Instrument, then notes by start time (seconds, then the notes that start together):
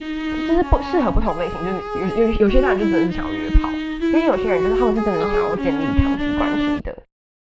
viola
0.00 D#4
0.61 C#4
1.26 G#4
2.47 F#4
2.79 E4
3.09 D#4
4.00 E4
4.33 F#4
4.96 G#4
5.57 C#4
6.17 D4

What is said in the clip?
就是不适合不同类型，就是有有有些人就真的是想要约炮，因为有些人就是他们是真的想要建立长期关系的，